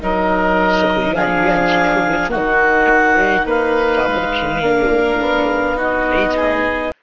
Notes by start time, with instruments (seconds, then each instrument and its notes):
0.00 bassoon F#3, viola D#4, oboe A#4, clarinet D#5
1.14 bassoon F3, viola D4, oboe G#4, clarinet F5
2.31 bassoon D#3, viola D#4, oboe F#4, clarinet F#5
3.45 bassoon A#3, oboe B4, clarinet F5
4.07 bassoon G#3
4.61 bassoon A#3, viola D4, oboe A#4
5.20 bassoon B3
5.75 viola D#4, oboe F#4, clarinet D#5
6.35 oboe G#4